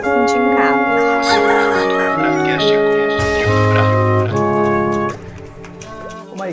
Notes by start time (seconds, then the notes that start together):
0.00 C#4 G#4 F5
0.44 C4
0.86 A#3 A#4
1.30 G#3
1.72 F#3 D#5
2.13 D#3 F#4 F5
2.36 F#5
2.57 G#3 G#4 D#5
3.44 G#2 C4
3.90 F#4
4.28 C#3 G#3 F4 C#5